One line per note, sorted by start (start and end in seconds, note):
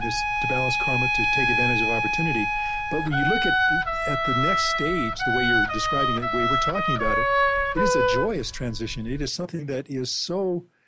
0.00 3.10 G#5
3.11 3.85 F#5
3.85 5.15 E5
5.18 5.68 F#5
5.68 6.20 D#5
6.21 6.73 E5
6.74 6.98 D#5
6.98 7.75 C#5
7.75 8.27 B4